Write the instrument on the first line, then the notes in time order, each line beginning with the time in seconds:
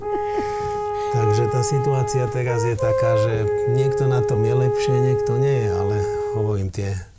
horn
0.01 G#4
2.46 A#4
2.77 C5
3.29 G#4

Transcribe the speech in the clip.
Takže tá situácia teraz je taká, že niekto na tom je lepšie, niekto nie je, ale hovorím, tie,